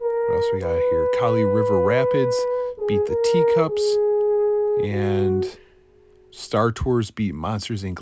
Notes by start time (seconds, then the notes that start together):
0.00 A#4
0.62 B4
2.77 G#4
3.08 A#4
3.67 G#4
4.90 F#4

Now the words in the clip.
what else we got here? Kali River Rapids beat the Teacups, and Star Tours beat Monsters Inc.